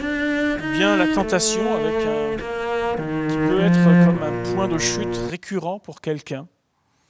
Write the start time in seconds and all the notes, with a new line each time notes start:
0.00 D4
0.59 D#4
1.21 A3
2.40 A#3
2.98 D#3
3.57 F3
4.13 A#2